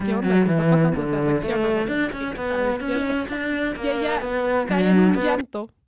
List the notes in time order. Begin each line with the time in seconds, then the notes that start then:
0.00 G3
0.23 F#3
0.46 E3
0.95 D3
1.42 A3
1.87 D4
2.12 C#4
2.36 B3
2.80 C#4
3.28 D4
3.75 A#3
4.20 B3
4.69 F#3
5.14 B3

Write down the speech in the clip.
qué onda? ¿Qué está pasando? O sea, reacciona, ¿no? Despierta, despierta. Despierta. Y ella cae en un llanto